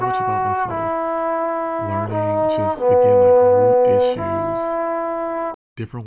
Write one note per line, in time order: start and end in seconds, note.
0.00 0.69 F#4
0.69 2.09 E4
2.09 2.77 D#4
2.77 4.17 B3
4.17 5.54 E4